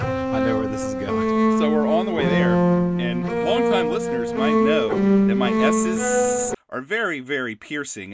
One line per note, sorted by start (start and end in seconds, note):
0.00 1.08 C4
1.08 2.17 A3
2.22 3.27 F3
3.27 4.35 A#3
4.35 4.90 A3
4.93 5.45 G3
5.45 5.98 A3
5.98 6.52 B3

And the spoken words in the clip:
I know where this is going. So we're on the way there, and longtime listeners might know that my S's are very, very piercing.